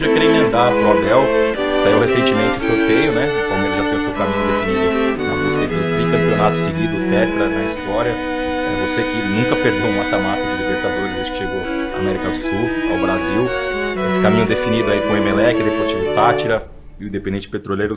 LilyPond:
<<
  \new Staff \with { instrumentName = "violin" } { \time 4/4 \tempo 4 = 116 a'4 b'4 c''4 d''4 | e''8 f''8 g''4 fis''2 | e''2 fis''8. dis''16 e''4~ | e''4 gis''2 fis''4~ |
fis''1~ | fis''1 | gis''2 fis''4 e''4 | d''2 cis''4 d''4 | }
  \new Staff \with { instrumentName = "violin" } { \time 4/4 e'4 b'4. a'8 g'4~ | g'4 a'2. | b'4 a'8 g'8 fis'4 gis'4~ | gis'4 b'2.~ |
b'1~ | b'1~ | b'4 cis''2 b'8 ais'8 | b'2 a'2 | }
  \new Staff \with { instrumentName = "viola" } { \time 4/4 c'4 e'2 d'4 | c'8 d'8 e'4 d'2~ | d'4 c'4 b2~ | b4 e'2 dis'4~ |
dis'1~ | dis'2~ dis'8 e'8 fis'8 dis'8 | e'2 fis'2~ | fis'4 e'2 fis'4 | }
  \new Staff \with { instrumentName = "cello" } { \time 4/4 a4 gis4 a4 b4 | c'4 cis'4 d'2 | gis4 a4 d4 e4~ | e4. fis8 gis8 a8 b4~ |
b1~ | b2~ b8 cis'8 dis'8 b8 | e'8 dis'8 cis'8 b8 ais8 gis8 fis4 | b8 a8 gis4 a4 d4 | }
>>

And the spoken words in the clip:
já quero emendar para o Abel. Saiu recentemente o sorteio, né? O Palmeiras já tem o seu caminho definido na busca pelo tricampeonato seguido, o tetra na história. É você que nunca perdeu um mata-mata de Libertadores desde que chegou à América do Sul, ao Brasil. Esse caminho definido aí com o Emelec, Deportivo Tátira e o Independente Petroleiro